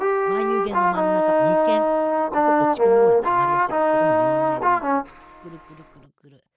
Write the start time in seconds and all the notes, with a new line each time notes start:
0.00 G4
0.74 F4
0.95 D#4
2.33 D4
2.77 A#3
3.24 F4
3.70 D#4
4.62 F4
4.82 C#4